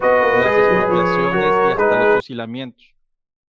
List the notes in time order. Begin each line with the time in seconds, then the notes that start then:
0.00 B3 F#4 B4 D#5
0.22 A#3
0.43 G#3 G#4
0.69 F#3
0.89 F3 C#5
1.31 F#3 F#4 A#4
1.75 G#3 D#4 G#4 B4